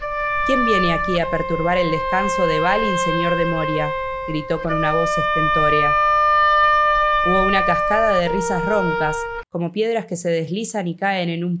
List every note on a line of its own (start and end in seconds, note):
0.00 1.18 D5
1.21 4.68 C5
4.68 8.21 D5
8.25 9.42 A#4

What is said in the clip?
¿Quién viene aquí a perturbar el descanso de Balin, señor de Moria? gritó con una voz estentórea. Hubo una cascada de risas roncas, como piedras que se deslizan y caen en un